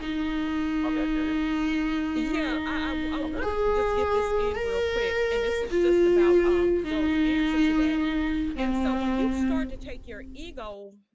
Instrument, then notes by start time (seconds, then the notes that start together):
viola
0.00 D#4
3.42 G#4
4.55 A#4
5.70 F4
6.83 D#4
8.55 C4